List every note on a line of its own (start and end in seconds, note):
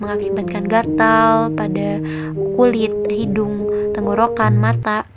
0.01 0.21 G#3
0.21 0.41 G3
0.41 0.82 F3
0.83 2.35 D#3
2.35 2.76 G3
2.78 3.19 G#3
3.22 3.57 C#3
3.57 3.98 G#3
4.01 4.41 A#3
4.41 4.82 A#2